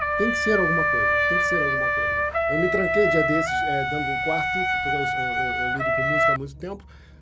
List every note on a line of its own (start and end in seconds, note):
0.00 2.31 D5
2.33 3.47 E5
3.47 5.77 F#5
5.78 6.36 E5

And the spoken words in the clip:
Tem que ser alguma coisa, tem que ser alguma coisa. Eu me tranquei dia desses, é, dentro de um quarto, eu, eu- eu lido com música há muito tempo,